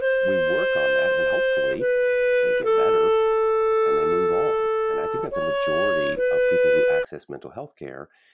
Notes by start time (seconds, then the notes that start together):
0.00 C5
1.78 B4
2.63 A4
5.31 C#5
6.16 B4